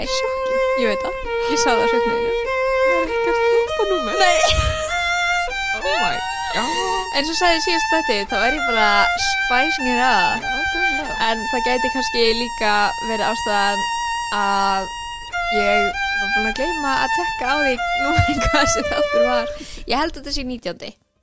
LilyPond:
\new Staff \with { instrumentName = "violin" } { \time 4/4 \tempo 4 = 98 c''2 ais'2 | c''4 ais'4 dis''2 | f''4 g''8 a''8 ais''2 | a''4. g''8 f''4 g''4 |
a''4 g''4 a''2 | ais''1~ | ais''4 f''4 g''4 a''4~ | a''8 g''8 f''4 e''8. d''4~ d''16 | }